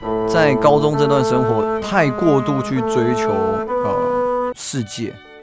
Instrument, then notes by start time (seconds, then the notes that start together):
bassoon
0.02 A2
0.92 A3
1.81 G#3
2.75 A3
3.67 B3